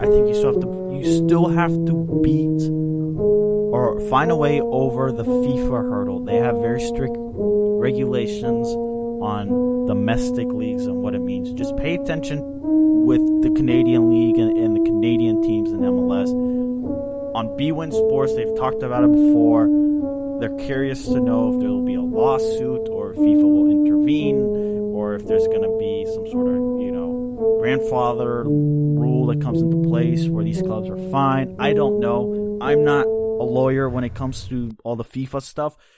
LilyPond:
\new Staff \with { instrumentName = "tuba" } { \time 4/4 \tempo 4 = 57 gis8 fis8 e4 dis4 gis4 | ais4 b4 ais4 gis4 | ais4 b2 cis'4 | dis'4 e'2 b4 |
cis'4 a4 d'4 cis'4 | b4 a4 d'4 gis4 | a4 b4 a4 d4 | e4 fis4 gis4 a4 | }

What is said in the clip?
I think you still have to. You still have to beat or find a way over the FIFA hurdle. They have very strict regulations on domestic leagues and what it means. Just pay attention with the Canadian League and, and the Canadian teams in MLS. On bwin Sports, they've talked about it before. They're curious to know if there will be a lawsuit or if FIFA will intervene or if there's going to be some sort of, you know, grandfather rule that comes into place where these clubs are fine. I don't know. I'm not a lawyer when it comes to all the FIFA stuff,